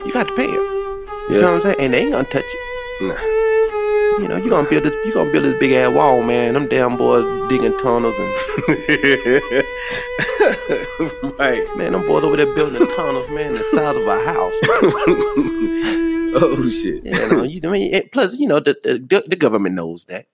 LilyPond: \new Staff \with { instrumentName = "viola" } { \time 4/4 \tempo 4 = 113 g'2 gis'4. ais'8 | b'2 a'4 gis'4 | a'1~ | a'4 g'2 c''4 |
b'1~ | b'4. a'8 gis'2 | b'4 a'2. | gis'4 e'2. | }